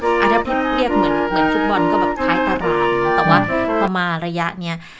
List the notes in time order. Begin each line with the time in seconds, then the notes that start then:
0.00 A#3 F4 D5 A#5
0.43 C4 D#4 D#5 G5
0.62 G#5
0.85 D4 F4 A#4 A#5
1.07 G#5
1.30 D#4 G5
1.53 G#5
1.73 D4 F4 A#5
2.15 C4 D#4 C5 G#5
2.59 A#3 F4 D5 A#5
3.03 G5
3.24 G3 D4
3.47 C4 E4 E5
3.66 A3 C5